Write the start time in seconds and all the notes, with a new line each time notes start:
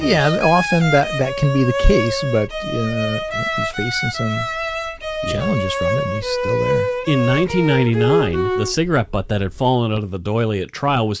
0.00 D#5
0.40 G#5
0.80 F5
1.02 D#5
1.24 C#5
2.50 D#5
3.31 E5
3.73 F#5
4.14 E5
5.00 D#5
5.39 C#5
6.21 B4
7.04 C#5
7.48 A#4
7.93 G#4
8.32 F#4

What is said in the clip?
yeah, often that that can be the case, but uh, he's facing some Yeah. challenges from it, and he's still there. In 1999, the cigarette butt that had fallen out of the doily at trial was